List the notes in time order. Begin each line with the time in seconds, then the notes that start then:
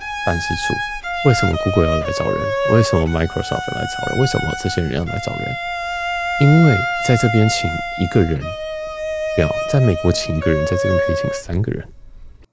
0.00 G#5
1.03 F5
1.53 D#5
2.03 C#5
3.06 F#5
5.06 F5
8.41 D#5
10.41 C#5